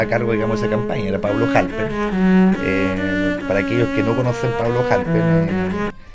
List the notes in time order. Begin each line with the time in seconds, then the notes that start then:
0.00 G#3
1.27 C#4
1.71 A3
1.91 G#3
2.11 F#3
2.55 C#4
2.97 D4
3.41 C#4
4.24 A#3
4.65 B3
5.05 E3
5.50 F#3
5.70 G#3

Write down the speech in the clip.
a cargo, digamos, de esa campaña, era Pablo Halpen. Eh, para aquellos que no conocen Pablo Halpen, eh,